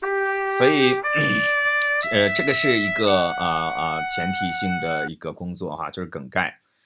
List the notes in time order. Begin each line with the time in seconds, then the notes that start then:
0.02 G4
1.03 D5
2.02 E5
3.06 F#5